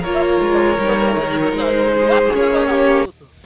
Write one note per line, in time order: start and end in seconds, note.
0.00 0.40 A#3
0.00 0.77 F4
0.00 1.90 A#4
0.00 1.55 C#5
0.40 0.78 G#3
0.77 1.16 G3
0.77 2.29 D#4
1.17 1.53 D#3
1.53 2.28 G#3
1.53 2.33 C5
1.93 2.69 G#4
2.33 3.06 A#3
2.33 3.06 C#4
2.33 3.06 C#5
2.69 3.06 G4